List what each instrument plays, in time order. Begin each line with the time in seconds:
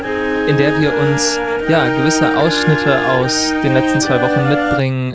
0.00 double bass C4, cello D#4, clarinet G#4 G#5
0.82 cello A#3, double bass D4, clarinet A#4
1.59 cello D#4, double bass D#4, clarinet G5
2.41 double bass D4, cello F4, clarinet G#5
3.22 double bass D#4, cello D#4, clarinet G5
3.64 clarinet C5
4.00 double bass B3, cello D4, clarinet D5
4.42 clarinet F5